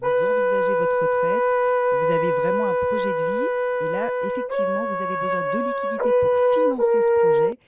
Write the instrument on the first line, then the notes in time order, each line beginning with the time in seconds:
horn
0.02 B4
4.49 C#5
6.00 B4
6.78 A#4